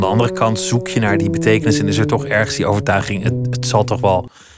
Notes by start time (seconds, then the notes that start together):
0.00 F#3
1.07 E3
1.60 D3
2.12 C#3
3.23 B2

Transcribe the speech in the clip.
de andere kant zoek je naar die betekenis en is er toch ergens die overtuiging, het, het zal toch wel